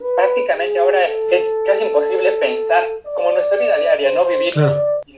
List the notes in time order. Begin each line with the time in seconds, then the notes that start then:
0.00 B4
0.54 G#4
1.03 A4
3.04 D5
4.03 C5
4.53 D5